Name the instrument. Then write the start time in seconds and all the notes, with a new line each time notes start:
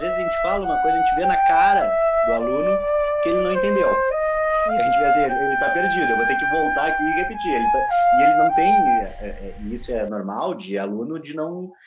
flute
0.00 E5
0.62 F#5
1.21 G5
1.80 E5
2.39 D5
3.54 C5
4.11 D#5
4.69 F5
5.28 G5
7.32 G#5
7.90 F5
8.48 G5